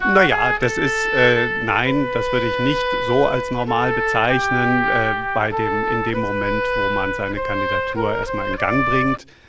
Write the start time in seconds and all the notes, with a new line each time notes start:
0.00 F#4
0.29 G#4
0.60 A4
1.84 B4
3.67 A4
4.27 G4
5.51 A4
6.13 B4
7.35 C5
7.96 A#4
8.26 C5
8.57 D5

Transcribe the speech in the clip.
Naja, das ist, äh, nein, das würde ich nicht so als normal bezeichnen, äh, bei dem, in dem Moment, wo man seine Kandidatur erstmal in Gang bringt.